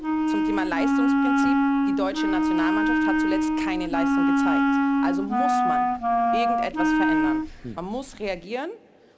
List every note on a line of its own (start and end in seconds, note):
0.00 0.71 D#4
0.71 2.11 C#4
2.11 3.88 D#4
3.90 5.28 C#4
5.28 5.98 B3
5.99 6.69 A#3
6.73 7.44 D#4